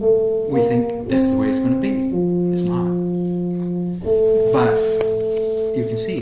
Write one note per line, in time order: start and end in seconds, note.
0.00 0.52 A3
0.52 1.06 A#3
1.09 2.11 C4
2.11 3.98 F3
4.04 6.19 A3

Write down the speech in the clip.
we think this is the way it's going to be. It's not. But you can see